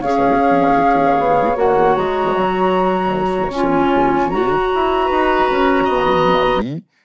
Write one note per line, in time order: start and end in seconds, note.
0.00 1.19 C#4
0.00 1.56 G#4
0.00 5.05 C#5
0.00 1.56 F5
1.19 1.56 B3
1.56 1.95 A#3
1.56 3.50 F#4
1.56 1.95 F#5
1.95 2.35 G#3
1.95 3.51 A#5
2.36 3.49 F#3
3.49 4.27 C#4
3.49 4.29 G#5
3.55 4.31 F4
4.29 6.62 F#4
4.29 4.71 F#4
4.29 6.62 A#5
4.74 5.10 E4
5.05 5.49 D#4
5.05 5.83 B4
5.50 5.88 C#4
5.84 6.62 B3
5.84 6.62 D#5